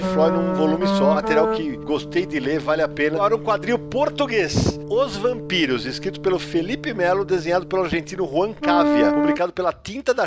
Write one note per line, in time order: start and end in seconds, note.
0.00 0.79 F#3
0.79 1.19 G3
1.21 1.58 A3
1.58 8.58 D3
8.61 9.38 D4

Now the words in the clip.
Floyd num volume só. Material que gostei de ler, vale a pena. Agora um quadrinho português. Os Vampiros, escrito pelo Felipe Melo, desenhado pelo argentino Juan Cavia, publicado pela Tinta da